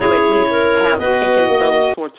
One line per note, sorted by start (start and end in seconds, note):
0.00 0.96 C#4
0.00 0.98 E4
0.00 0.48 G#4
0.00 0.98 C#5
0.50 0.98 A#4
0.98 1.47 B3
0.98 1.94 F#4
0.98 1.48 B4
0.98 1.94 D#5
1.47 1.94 A#3
1.47 1.94 D#5